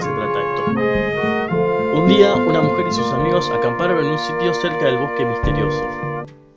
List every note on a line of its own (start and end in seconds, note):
0.00 0.75 C#3
0.00 0.73 F4
0.00 0.74 G#4
0.00 0.76 C#5
0.74 1.48 G#3
0.74 1.15 G#4
0.74 1.10 C5
0.74 1.48 D#5
1.13 1.49 F#4
1.13 1.50 A#4
1.48 2.96 A3
1.48 6.24 F4
1.48 2.95 C5
1.48 2.94 F5
2.95 6.25 A#3
2.95 6.24 A#4
2.95 6.25 D5